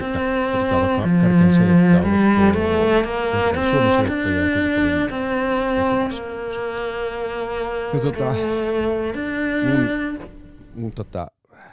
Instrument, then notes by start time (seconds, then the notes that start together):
cello
0.00 C4
1.03 F3
2.03 G3
2.53 A3
3.04 A#3
3.54 C4
4.07 D4
5.09 C4
6.10 A#3
8.14 A3
9.14 D4